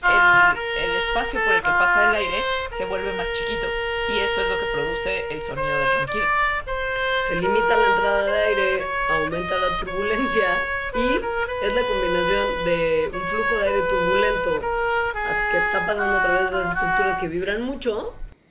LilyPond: \new Staff \with { instrumentName = "oboe" } { \time 4/4 \tempo 4 = 111 f'4 ais'4. a'8 f'4 | c''4 ais'2.~ | ais'2~ ais'16 c''4 d''8.~ | d''16 c''4. ais'4. c''8.~ |
c''16 cis''4 dis''4 cis''4.~ cis''16~ | cis''16 b'8 ais'8 b'2~ b'8.~ | b'16 cis''4 b'4.~ b'16 ais'4 | gis'4. fis'4 f'8 fis'4 | }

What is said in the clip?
el espacio por el que pasa el aire se vuelve más chiquito y eso es lo que produce el sonido del ronquido. Se limita la entrada de aire, aumenta la turbulencia y es la combinación de un flujo de aire turbulento que está pasando a través de esas estructuras que vibran mucho,